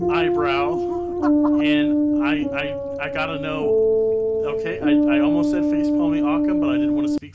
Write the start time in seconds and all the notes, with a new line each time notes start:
0.00 F4
1.19 D4
2.41 C#4
3.60 A3
4.81 D4